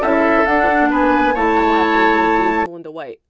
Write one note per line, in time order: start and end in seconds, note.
0.00 0.45 C#4
0.00 0.46 E4
0.00 0.88 A4
0.00 0.45 E5
0.45 1.34 D4
0.45 0.90 D4
0.45 0.89 F#5
0.90 1.35 B3
0.90 1.34 B4
0.90 1.35 G#5
1.34 2.66 A3
1.34 2.66 E4
1.34 2.66 C#5
1.34 2.66 A5